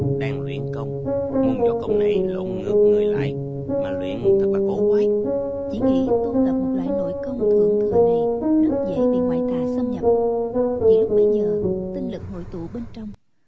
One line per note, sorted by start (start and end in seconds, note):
0.00 1.05 C#3
1.05 1.31 C#4
1.32 1.58 C4
1.58 1.84 A#3
1.87 2.12 G#3
2.12 2.65 F#3
2.67 3.16 G#3
3.16 3.68 C#3
3.68 4.20 C#4
4.22 4.75 G3
4.75 5.24 G#3
5.24 5.77 C#4
5.80 6.06 C4
6.07 6.33 A#3
6.33 6.85 C4
6.85 7.37 C#4
7.38 7.91 G#3
7.91 8.41 A#3
8.41 8.67 D#4
8.69 8.95 C#4
8.95 10.00 B3
10.02 10.53 A#3
10.53 10.79 B3
10.80 11.06 A3
11.09 11.61 G#3
11.62 12.15 F#3